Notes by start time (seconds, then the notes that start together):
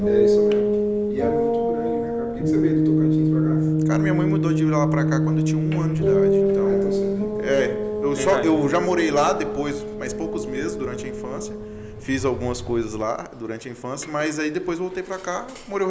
0.00 G#3
1.19 A#3
2.39 D#3
6.01 G3
7.18 G#3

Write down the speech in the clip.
É isso mesmo. E é muito grande, né, cara? Por que, que você veio do Tocantins pra cá? Cara, minha mãe mudou de lá pra cá quando eu tinha um ano de idade, então... Ah, então você veio. É, eu, Tem só, eu já morei lá depois, mais poucos meses durante a infância. Fiz algumas coisas lá durante a infância, mas aí depois voltei pra cá, morei o